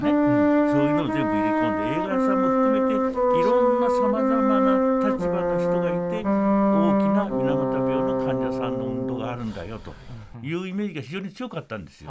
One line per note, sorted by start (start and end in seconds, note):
0.00 1.03 D4
1.06 2.09 D#4
2.09 3.12 C4
3.13 4.14 B3
4.14 5.18 C4
5.18 6.21 F3
6.23 7.26 G3
7.27 9.34 C3